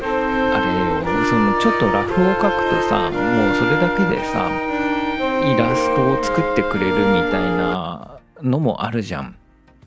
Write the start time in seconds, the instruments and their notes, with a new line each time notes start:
0.00 double bass C4, viola D#4, saxophone A4, oboe C5
1.01 double bass D4, viola F4, saxophone A#4, oboe D5
1.56 double bass D#4
2.08 double bass F4, saxophone A4, oboe C5
2.60 double bass D#4
3.11 double bass D4, saxophone A#4, oboe F5
4.13 viola D#4, double bass D#4, oboe G5
4.68 double bass D4
5.18 double bass C4, saxophone C5
5.72 double bass A#3
6.21 double bass G#3, oboe F5
6.73 double bass A#3, viola D4, saxophone A#4
7.25 saxophone G#4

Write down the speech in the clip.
あれよそのちょっとラフを描くとさもうそれだけでさイラストを作ってくれるみたいなのもあるじゃん。